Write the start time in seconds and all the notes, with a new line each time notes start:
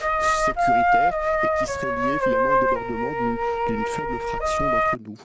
0.00 D#5
0.55 F5
1.10 D#5
1.66 C#5
2.20 C5
2.75 A#4
4.40 D#5